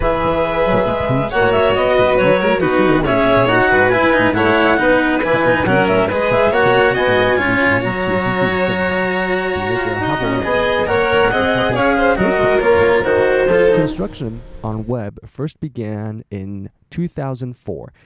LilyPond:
<<
  \new Staff \with { instrumentName = "clarinet" } { \time 4/4 \tempo 4 = 138 e''2. fis''8 e''8 | dis''4 cis''4 b'4 e''4 | fis''4 gis''4 fis''2 | gis''4 fis''8 e''8 dis''8 e''8 fis''4 |
gis''2 ais''2~ | ais''1 | gis''4 fis''2 f''4 | dis''4 cis''4 c''2 | }
  \new Staff \with { instrumentName = "violin" } { \time 4/4 b'2. cis''4~ | cis''8 b'4 ais'8 fis'4 cis''4~ | cis''8 b'4. cis''4 b'4~ | b'4 ais'4 b'4 cis''4 |
dis''4 cis''2.~ | cis''2. dis''4~ | dis''4 cis''4 dis''4 cis''8 c''8 | ais'2. a'4 | }
  \new Staff \with { instrumentName = "cello" } { \time 4/4 gis'2. fis'4~ | fis'2 dis'4 gis'4 | fis'4 e'8 dis'8 e'4 dis'4 | e'8 dis'8 cis'4 gis'4 fis'4~ |
fis'4 f'4 fis'2~ | fis'1 | gis'4 ais'4 gis'2 | fis'4 f'4 fis'4 f'8 dis'8 | }
  \new Staff \with { instrumentName = "bassoon" } { \time 4/4 e4. fis8 gis4 ais4 | b4 fis4 b4 cis'4 | dis'4 e'4 a4 b4 | e4 fis4 gis4 ais4 |
b4 cis'4 fis2~ | fis2 fis'8 f'8 dis'8 cis'8 | b4 ais4 c'4 cis'4 | fis8 gis8 ais4 dis4 f4 | }
>>